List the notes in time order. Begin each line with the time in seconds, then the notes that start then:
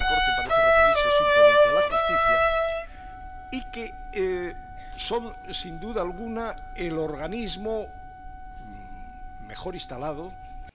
0.00 F#5
0.49 E5
0.94 D5
1.90 E5
2.86 F#5